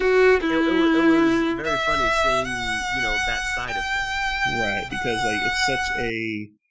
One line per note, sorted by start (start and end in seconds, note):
0.00 0.40 F#4
0.41 1.64 E4
1.64 2.44 E5
2.44 3.66 F#5
3.67 4.90 G5
4.90 6.10 F#5